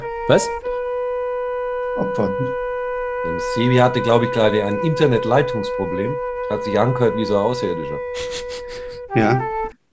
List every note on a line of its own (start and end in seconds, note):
0.00 0.61 A#4
0.62 9.09 B4
9.09 9.39 G4
9.39 9.69 A4